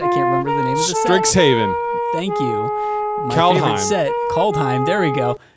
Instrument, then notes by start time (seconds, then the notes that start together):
saxophone
0.00 F4
0.44 A#4
0.90 A4
1.33 A#4
2.24 G#4
4.04 A#4
4.46 G#4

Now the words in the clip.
I can't remember the name of the set. Strixhaven. Thank you. My Kaldheim. favorite set, Kaldheim. There we go.